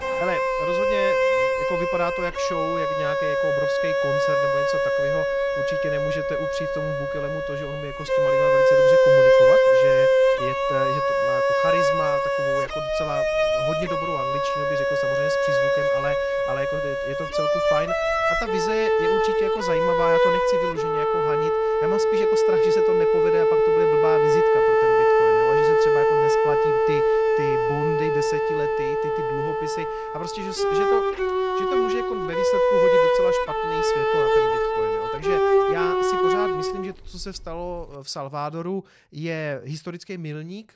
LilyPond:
\new Staff \with { instrumentName = "violin" } { \time 4/4 \tempo 4 = 52 c''2 cis''2~ | cis''2. c''4~ | c''4 cis''2 dis''4 | cis''2. d''8 e''8 |
a'4 b'4 a'2~ | a'1~ | a'2~ a'8 g'8 fis'4 | b'4 a'4. g'8 fis'4 | }